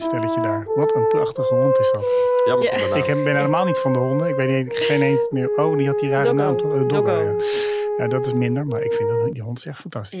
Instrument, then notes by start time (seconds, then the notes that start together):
horn
0.00 E4
0.66 A4
1.35 C5
1.99 B4
2.65 C5
4.67 A#4
5.31 G#4
8.68 A#4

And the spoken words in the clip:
stelletje daar. Wat een prachtige hond is dat. Jammer Ja. van de naam. Ik heb, ben helemaal niet van de honden. Ik weet niet, geen eens meer. Oh, die had die rare Doggo. naam. toch? Eh, Doggo, Doggo. Ja. dat is minder. Maar ik vind dat die hond is echt fantastisch.